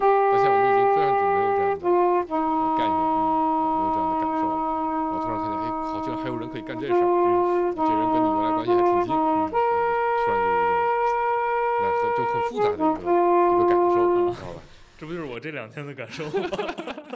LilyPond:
\new Staff \with { instrumentName = "saxophone" } { \time 4/4 \tempo 4 = 134 g'1 | f'4 dis'2.~ | dis'1~ | dis'2.~ dis'16 f'8.~ |
f'4~ f'16 dis'2 f'8.~ | f'16 dis'4 ais'2~ ais'8.~ | ais'1 | gis'8 dis'8 f'2. | }